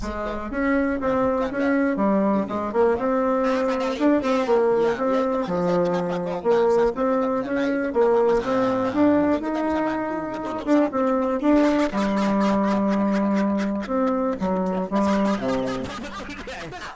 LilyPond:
\new Staff \with { instrumentName = "bassoon" } { \time 4/4 \tempo 4 = 121 gis4 cis'4 c'4 cis'4 | g4 gis8 ais8 c'2 | d'8 c'8 ais4 c'4 f4~ | f4 ais4 c'4 cis'4 |
ais4 c'4 d'4 dis'4~ | dis'4. d'8 c'4 d'4 | g1 | c'4 fis4 g4 c4 | }